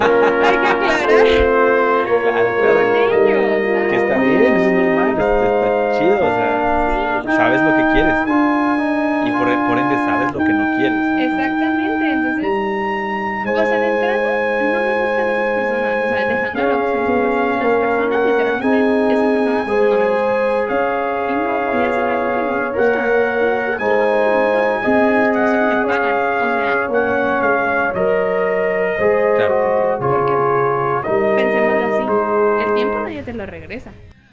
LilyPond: <<
  \new Staff \with { instrumentName = "trumpet" } { \time 4/4 \tempo 4 = 58 ais'4 c''4 cis''4 dis''4~ | dis''4 f''2 g''4 | gis''2 g''2 | ais''4 gis''2. |
f''4. fis''8 gis''2 | f''2 fis''4 gis''4~ | gis''8 fis''8 f''4 fis''8 f''8 dis''4~ | dis''4 cis''4 dis''4 c''4 | }
  \new Staff \with { instrumentName = "horn" } { \time 4/4 f'2. dis'8 f'8 | g'4 c''4 ais'2~ | ais'1~ | ais'4 c''2. |
gis'4 ais'4 gis'4 c''4 | cis''2. c''4 | dis''4 cis''2. | c''4 gis'4 ais'4 gis'4 | }
  \new Staff \with { instrumentName = "trombone" } { \time 4/4 cis'4 c'4 ais2 | dis'2 d'4 dis'4 | f'8 dis'8 f'4 dis'2~ | dis'1 |
cis'2 dis'4 gis'4~ | gis'2 ais'4 dis'4 | gis'2 cis'4 ais'4 | gis'8 fis'8 f'4 dis'2 | }
  \new Staff \with { instrumentName = "tuba" } { \time 4/4 ais4 a4 ais8 gis8 g4 | c'4 gis4 ais4 dis'4 | d'2 dis'2 | g4 gis2. |
cis'8 b8 ais4 c'4 gis4 | cis'4 b4 ais4 gis4 | c'4 cis'4 ais8 gis8 fis4 | gis4 cis4 g4 gis4 | }
>>